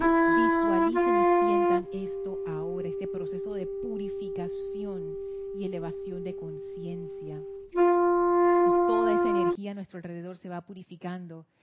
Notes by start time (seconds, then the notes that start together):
0.00 E4
0.91 F4
1.79 G4
7.72 F4